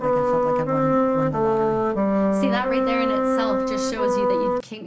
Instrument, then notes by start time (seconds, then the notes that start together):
bassoon
0.00 B3
0.65 C4
1.32 A3
1.94 G3
2.61 C4
3.96 B3